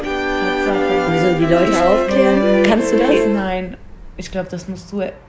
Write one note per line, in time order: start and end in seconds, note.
0.00 1.36 D4
0.00 1.75 G4
0.00 0.72 G5
0.07 1.40 B3
0.72 1.41 F5
1.37 2.05 C4
1.37 1.88 E4
1.37 2.08 E5
1.77 2.40 C5
1.92 2.08 F4
2.05 2.74 G3
2.05 2.41 G4
2.05 2.76 D5
2.40 2.75 F4
2.40 2.74 B4
2.75 3.43 A3
2.75 3.45 E4
2.75 3.45 A4
2.75 3.44 C5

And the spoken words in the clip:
Tatsache. Wieso die Leute Ich- aufklären? Kannst du das? Ich, nein, ich glaube, das musst du.